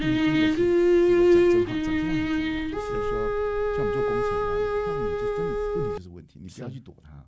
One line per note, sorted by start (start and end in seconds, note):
0.00 0.55 D#4
0.56 1.65 F4
1.67 2.73 D#4
2.73 5.98 G#4